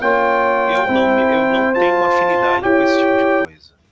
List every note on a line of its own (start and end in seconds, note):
0.00 0.87 A#3
0.00 0.87 F4
0.00 0.85 C#5
0.00 1.74 G5
0.85 1.75 C4
0.85 1.74 E4
0.85 2.59 C5
1.74 2.62 F4
1.74 2.61 A5
2.62 3.45 E4
2.62 3.45 G4
2.62 3.45 C#5
2.62 3.45 G5